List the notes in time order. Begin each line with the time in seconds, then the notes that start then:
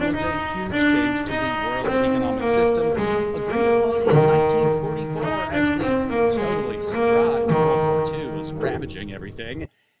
0.00 D4
0.13 D#4
0.71 D4
1.29 D#4
1.87 C4
2.40 A#3
2.97 G#3
3.51 A#3
4.11 D#3
5.23 D#4
5.52 D4
5.82 C4
6.09 A#3
6.36 G#3
6.94 A#3
7.49 D#3